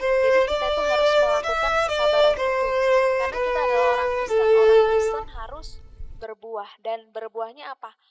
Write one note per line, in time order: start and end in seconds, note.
0.00 0.47 C5
0.47 1.42 D5
1.43 1.88 E5
1.88 2.35 D5
2.37 3.32 C5
3.32 4.28 B4
4.28 5.23 A4